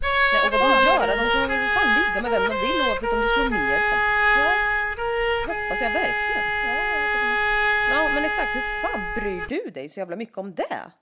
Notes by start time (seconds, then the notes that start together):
0.02 C#5
0.51 C5
1.00 A#4
1.47 G#4
2.25 A#4
2.50 C5
3.02 A#4
3.50 G#4
4.97 A#4
5.48 G#4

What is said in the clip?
Nej, och Vad vad fan då är det göra? De kommer väl för fan ligga med vem de vill oavsett om du slår ner dem. Ja, Hoppas jag verkligen. ja, det hoppas jag med. Ja, men exakt. Hur fan bryr du dig så jävla mycket om det?